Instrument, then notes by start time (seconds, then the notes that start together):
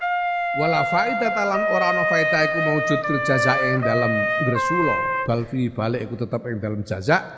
trumpet
0.00 F5
1.52 D#5
3.02 D5
3.81 D#5
4.54 C5